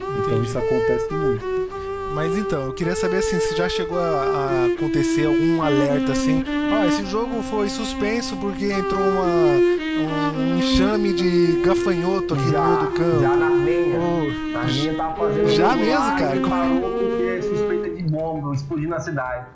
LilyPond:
\new Staff \with { instrumentName = "viola" } { \time 4/4 \tempo 4 = 107 g'4 a'4 g'8 fis'8 g'4~ | g'4 a'2 g'4 | f'8 e'4. d'8 c'4 d'8~ | d'8 c'2. g'8~ |
g'8 f'4 dis'8 d'8 c'4 f'8~ | f'2 g'4 f'4~ | f'4 dis'2 gis4 | dis'8 cis'8 c'4 ais4 gis4 | }